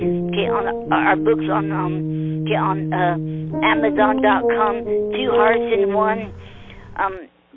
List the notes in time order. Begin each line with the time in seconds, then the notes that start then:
0.00 F3
0.44 A#3
0.86 D#3
3.53 D#4
3.74 D4
3.96 C4
4.40 A#3
4.84 G#3
5.29 A#3
5.73 G3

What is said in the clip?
okay, on our, our books on um, okay, on uh, Amazon.com, Two Hearts in One, um,